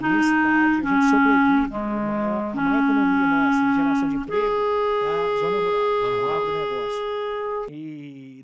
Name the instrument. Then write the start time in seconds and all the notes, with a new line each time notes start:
clarinet
0.00 D#4
0.82 C#4
1.69 G#3
2.54 C#4
4.27 G#4